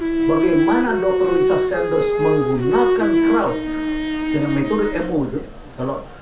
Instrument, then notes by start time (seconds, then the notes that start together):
viola
0.00 E4
0.86 F#4
1.73 G#4
2.59 F#4
2.99 E4
3.48 D#4